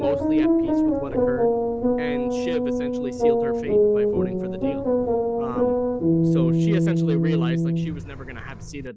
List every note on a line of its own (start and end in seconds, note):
0.00 0.20 C#4
0.20 0.42 D#4
0.42 0.66 E4
0.67 0.88 D#4
0.88 1.11 C#4
1.15 1.37 B3
1.37 1.81 A#3
1.81 3.20 B3
3.20 3.66 A#3
3.68 4.14 G#3
4.15 4.61 F#3
4.61 4.84 C#4
4.84 5.06 B3
5.06 5.53 A#3
5.55 6.00 B3
6.00 7.86 E3